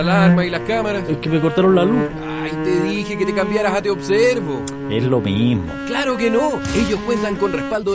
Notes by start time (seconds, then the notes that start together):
0.00 F3
0.41 A#2
1.26 A#3
1.69 D3
2.11 D#3
2.95 G#3
3.80 C#3
5.67 C#4
6.10 C4
6.51 C#4
6.94 G#3
7.35 C#4